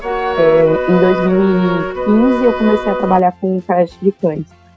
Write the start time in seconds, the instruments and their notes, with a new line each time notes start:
0.00 bassoon A#3, clarinet F#4, oboe C#5, flute F#5
0.35 flute E5
0.65 bassoon B3, oboe B4, flute D#5
1.28 bassoon F#3, oboe A#4, flute C#5
1.93 bassoon B3, oboe B4, flute D#5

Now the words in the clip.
É, em 2015 eu comecei a trabalhar com creche de cães.